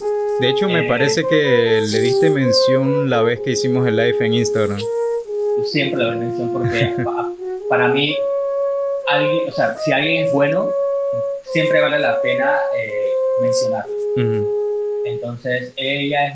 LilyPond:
\new Staff \with { instrumentName = "horn" } { \time 4/4 \tempo 4 = 126 gis'2 a'8 c''8 b'8 a'8 | g'4 c''4 b'8 a'8 gis'4~ | gis'2 ais'4 gis'4 | f'2.~ f'8 fis'8 |
gis'4 cis''2 c''4 | cis''8 dis''8 cis''2. | c''4 cis''2 c''4~ | c''4 gis'2. | }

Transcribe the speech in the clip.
De hecho, me parece que le diste mención la vez que hicimos el live en Instagram yo siempre le doy mención porque para mí, alguien, o sea, si alguien es bueno, siempre vale la pena eh, mencionarlo. Entonces, ella es